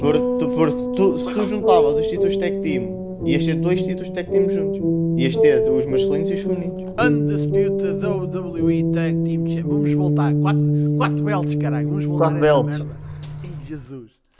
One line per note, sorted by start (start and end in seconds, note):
0.00 1.60 B3
1.60 2.14 A3
2.15 2.66 G3
2.66 3.20 F#3
3.20 3.74 E3
3.74 4.27 F#3
4.30 4.79 G3
4.79 5.33 E3
5.33 5.87 A3
5.89 6.43 G3
6.43 6.96 F#3
6.99 7.50 D3
7.50 8.02 G3
8.02 8.55 F#3
8.58 9.63 E3
9.63 12.84 D3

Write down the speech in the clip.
Por, tu, por- se tu, se tu não- juntavas os títulos tag team, ias ter dois títulos tag team juntos. Ias ter os masculinos e os femininos. Undisputed WWE Tag Team Champion. Vamos voltar. Quatro, quatro belts, caralho. Vamos voltar Quatro a essa belts. merda. Ei, Jesus.